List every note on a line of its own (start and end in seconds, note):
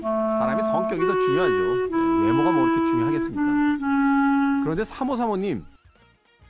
0.00 0.94 A3
0.96 1.88 F#4
1.88 3.29 E4
3.33 3.77 D4
3.77 4.71 C#4